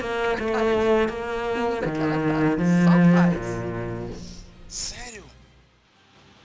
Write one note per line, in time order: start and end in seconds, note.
0.00 0.37 A#3
0.39 1.08 A3
1.08 1.82 A#3
1.85 2.58 D#3
2.58 3.32 F3
3.35 4.09 A#2